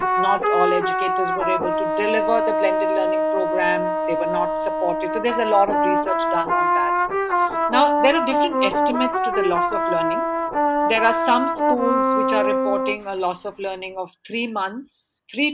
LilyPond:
\new Staff \with { instrumentName = "trombone" } { \time 4/4 \tempo 4 = 148 fis'4 gis'4 fis'4. e'8 | dis'1~ | dis'1~ | dis'4 e'4 d'4 e'4 |
f'4. g'8 f'8 e'8 d'4 | e'8 d'8 c'8 d'8 e'8 fis'8 g'8 f'8 | e'2 d'4 e'4~ | e'8 d'8 c'2. | }